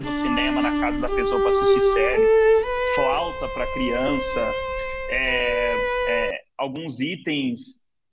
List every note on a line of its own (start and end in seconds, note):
0.03 1.08 D4
1.08 2.13 G4
2.13 2.63 A4
2.63 3.15 B4
3.18 5.27 C5
5.27 6.31 B4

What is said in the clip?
do cinema na casa da pessoa para assistir série, flauta para criança, é, é, alguns itens